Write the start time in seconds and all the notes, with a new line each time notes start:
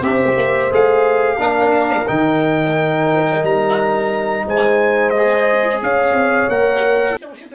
0.00 C4 G4 C5 E5
0.36 A#3
0.70 A3 G#4 F5
1.37 A#3 D4 A#4
2.07 D#3 D#4 G5
3.42 G3 A#5
4.46 G#3 C5 G#5
5.10 D#5
5.16 G#4
5.82 C#4 C#5 F5
6.13 C4
6.48 A#3 A#4 F#5